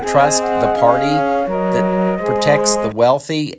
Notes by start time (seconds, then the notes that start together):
0.00 C4 G#4 D#5 G#5
0.41 F#5
0.75 C#4 F5
1.11 C#5
1.46 F#3 A#4 D#5
2.18 G#3 G#4 C5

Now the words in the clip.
trust the party that protects the wealthy